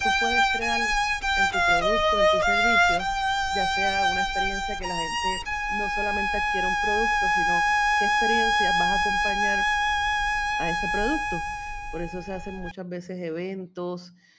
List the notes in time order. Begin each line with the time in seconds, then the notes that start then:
0.00 G5
0.60 G#5
1.21 G5
1.52 F5
1.81 D#5
2.42 F5
2.99 G5
4.83 A#5
5.45 G#5